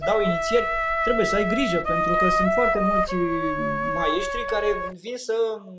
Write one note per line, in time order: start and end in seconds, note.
0.01 1.84 E5
1.84 2.45 D#5
2.45 2.75 E5
2.75 3.05 D#5
3.07 4.91 C#5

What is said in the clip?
dau inițieri, trebuie să ai grijă, pentru că sunt foarte mulți maestri care vin să,